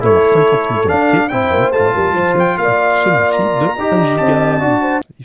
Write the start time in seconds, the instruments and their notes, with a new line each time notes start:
0.00 tuba A3, trombone E4, horn A4, trumpet C#5
0.87 trombone D4, tuba D4, trumpet F5
1.28 tuba C4, trombone E4, horn C5, trumpet G5
1.50 tuba A#3
1.72 tuba A3, trombone F4, trumpet A5
1.93 tuba G3, horn A#4
2.13 tuba F3, horn C5
2.38 trumpet G5
2.58 tuba A#3, horn D5, trumpet F5
3.31 trumpet A#5
3.76 tuba D#4, trombone G4, horn D#5
3.95 tuba D4
4.17 tuba C4, trumpet A5
4.59 tuba D4, trombone F#4, horn D5
4.81 horn C5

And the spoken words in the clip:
d'avoir 50 mégaoctets, vous allez pouvoir bénéficier cette, ce mois-ci de 1 giga. Ils